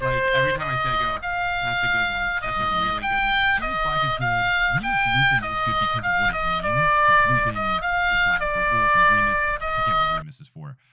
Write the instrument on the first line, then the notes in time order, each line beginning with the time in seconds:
oboe
0.00 C5
0.58 D#5
1.22 F5
2.41 D#5
3.01 G5
3.61 D#5
4.20 F5
4.83 G5
5.41 D#5
6.02 F5
6.32 D#5
6.62 D5
7.54 D#5
7.81 F5
8.39 D5
9.60 D#5